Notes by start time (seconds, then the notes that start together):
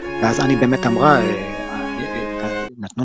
0.00 F4 C#5 G#5
0.07 C#3
0.69 F#3 F#4 A#5
1.05 F4
1.36 G#3 D#4 G#5
1.70 C#4
2.00 D#4 C5
2.36 F#5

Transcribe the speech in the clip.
ואז אני באמת אמרה, נתנו